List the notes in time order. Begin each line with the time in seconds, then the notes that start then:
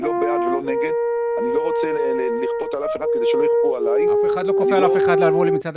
0.01 F4
0.64 A#4
2.80 D#5
2.99 A#4
3.76 G#4
4.38 G4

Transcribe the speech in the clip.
לא בעד ולא נגד, אני לא רוצה לכפות על אף אחד כדי שלא יכפו עליי. אף אחד לא כופה על אף אחד לבוא למצעד